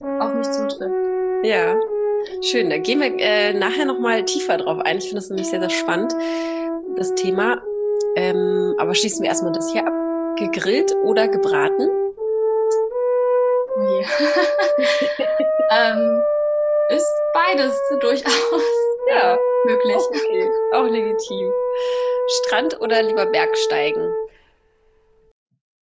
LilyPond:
\new Staff \with { instrumentName = "horn" } { \time 4/4 \tempo 4 = 79 cis'4 fis'4 a'8 gis'8 fis'4~ | fis'2. e'4~ | e'4 fis'4 gis'2 | e'2 g'2 |
a'4 b'4 c''8 d''4. | dis''4 d''2 cis''4 | ais'4 b'4. a'4. | b'2 a'2 | }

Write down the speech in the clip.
auf mich zutrifft. Ja, schön. Da gehen wir äh, nachher nochmal tiefer drauf ein. Ich finde das nämlich sehr, sehr spannend, das Thema. Ähm, aber schließen wir erstmal das hier ab. Gegrillt oder gebraten? Oh je. ähm, ist beides durchaus ja, äh, möglich. Auch okay, auch legitim. Strand oder lieber Bergsteigen?